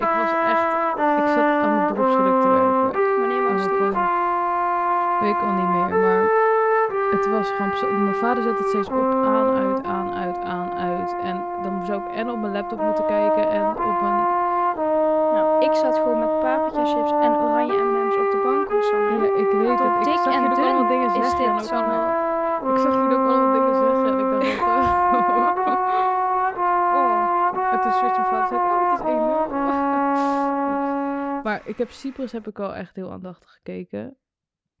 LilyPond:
\new Staff \with { instrumentName = "trombone" } { \time 4/4 \tempo 4 = 61 e'4 d'4 c'4 g'4 | f'2 a'4 g'4~ | g'4 c'4 f'2~ | f'4 dis'4 f'4 dis'4~ |
dis'4 d'4 g'4 gis'8 g'8 | f'2 e'4 c'4~ | c'4 f'4 fis'4 f'4 | fis'4 f'8 dis'8 cis'2 | }